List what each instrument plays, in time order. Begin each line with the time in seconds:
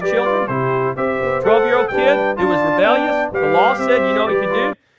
0.00 tuba G3, trombone G4, horn B4, trumpet D5
0.24 trombone F4
0.47 tuba C3, trombone E4, horn G4, trumpet C5
0.96 tuba C4, trombone G4, horn C5, trumpet E5
1.21 tuba B3
1.43 tuba A3, trombone A4, trumpet F#5
1.87 tuba G3, trombone D4, horn B4, trumpet G5
2.36 tuba D4, trombone F4, horn D5, trumpet A5
2.81 tuba B3, trombone D4, trumpet G5
3.32 tuba G3, trombone G4, horn B4, trumpet F5
3.77 tuba C4, horn C5, trumpet E5
4.25 tuba G3, horn B4, trumpet D5
4.50 trombone F4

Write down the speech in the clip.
children? 12 year old kid who was rebellious, the law said, you know what you could do?